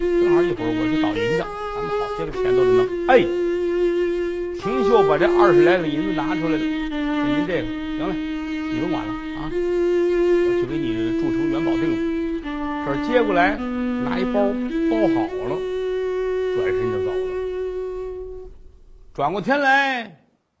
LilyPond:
\new Staff \with { instrumentName = "viola" } { \time 4/4 \tempo 4 = 104 f'4 dis'4 ais'8 gis'4. | fis'4 f'2. | g'4 f'4 dis'2 | d'4 dis'2.~ |
dis'8 f'2 e'4.~ | e'4. d'2 b8~ | b4. e'4 fis'4.~ | fis'1 | }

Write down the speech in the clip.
正好一会儿我去找银匠，咱们好些个钱都得弄。哎，廷秀把这二十来两银子拿出来了，给您这个行了，你甭管了啊，我去给你铸成元宝锭子。这接过来，拿一包包好了，转身就走了。转过天来，